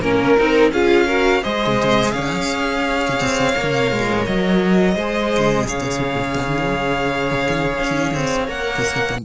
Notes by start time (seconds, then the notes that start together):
0.00 A#3 C#4 A#4
0.37 C4 D#4
0.71 C#4 F4 G#4 F5
1.06 F#4 A#4
1.42 G#3 G#4 C5 D#5
2.11 C#4 C#5 F5
3.19 C4
3.55 A#3 A#4
3.91 G#3
4.25 F#3 D#5
4.94 G#3 G#4 C5
5.66 C#3 C#5 F5
7.78 C#4
8.13 C4
8.47 A#3 A#4 F#5